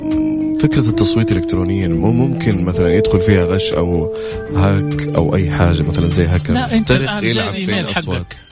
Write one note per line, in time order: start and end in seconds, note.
0.00 0.90 D#4
0.91 1.81 E4
1.82 2.71 E3
2.72 4.49 A3
4.49 6.28 D3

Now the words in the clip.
فكرة التصويت الكترونيا مو ممكن مثلا يدخل فيها غش أو هاك أو أي حاجة مثلا زي هاكر؟ لا أنت الآن زي في الايميل حقك.